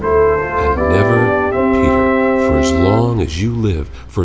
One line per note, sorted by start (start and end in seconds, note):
0.00 0.74 A3
0.00 0.38 E4
0.00 0.77 A4
0.00 0.76 C5
0.39 0.77 F4
0.74 1.51 B3
0.74 1.14 E4
0.74 3.08 G4
0.74 1.51 D5
1.14 1.51 D4
1.51 3.05 C4
1.51 3.09 C4
1.51 3.05 E5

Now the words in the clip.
And never, Peter, for as long as you live, for